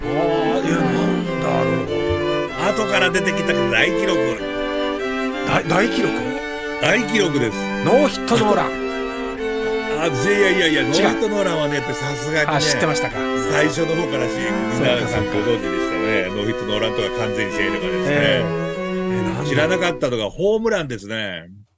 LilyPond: <<
  \new Staff \with { instrumentName = "violin" } { \time 4/4 \tempo 4 = 96 a'4 g'4 c''4 d''4 | e''4 d''4 c''4 d''4 | e''8 f''8 g''4 fis''2 | g''4 e''2 fis''4 |
g''2 fis''2 | g''4 e''4 g''8 fis''4.~ | fis''4 e''4 dis''2 | e''8 dis''8 cis''2 b'4 | }
  \new Staff \with { instrumentName = "violin" } { \time 4/4 f'8 e'8 d'4 g'4 a'8 b'8 | c''4 b'4 a'4 g'4~ | g'4 a'2. | b'4 g'2 a'4 |
g'4 a'2. | b'4 g'4 c''2 | b'4 g'8 a'8 b'2~ | b'2~ b'8 ais'8 fis'4 | }
  \new Staff \with { instrumentName = "viola" } { \time 4/4 d'8 c'8 b4 c'4 f'4 | g'4. f'8 e'4 d'4 | c'8 d'8 e'4 d'2~ | d'4 c'2. |
d'4 e'4 d'2~ | d'4 c'8 d'8 e'2 | dis'4 e'4 fis'2 | e'8 fis'8 gis'4 fis'8. e'16 dis'4 | }
  \new Staff \with { instrumentName = "cello" } { \time 4/4 d4 f4 e4 d4 | c4 g4 a4 b4 | c'4 cis'4 d'4 d4 | g4 c'4 ais4 a4 |
b4 cis'4 d'2 | b4 c'8 b8 a4 g8 a8 | b8 c'4. b2 | gis8 fis8 e4 fis4 b,4 | }
>>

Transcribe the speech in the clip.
ああいやななんだろう。後から出てきた大記録。大大記録？え大記録です。ノーヒットノーランあ、あいやいやいや、ノーヒットノーランはね、やっぱりさすがにね、あ知ってましたか？最初の方からし、皆さんかご存知でしたね。ノーヒットノーランとか完全試合とかですね。ええ。えなんだ。知らなかったのがホームランですね。